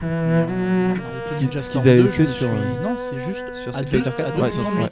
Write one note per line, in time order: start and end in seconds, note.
0.01 0.48 E3
0.48 0.95 F#3
0.98 1.42 A#3
1.42 3.92 B3
3.94 4.41 A#3
4.41 4.87 G#3